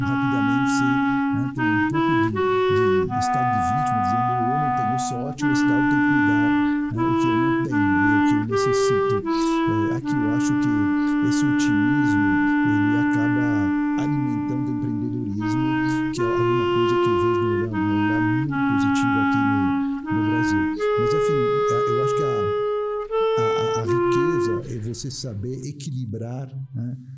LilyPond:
\new Staff \with { instrumentName = "clarinet" } { \time 4/4 \tempo 4 = 78 cis'2 dis'8 e'8 fis'4 | b2. d'4~ | d'4 e'4 d'4 g'4 | e'4 d'2.~ |
d'1 | dis'4 f'2 dis'4 | cis'2 dis'4 gis'4~ | gis'2 a'4 f'4 | }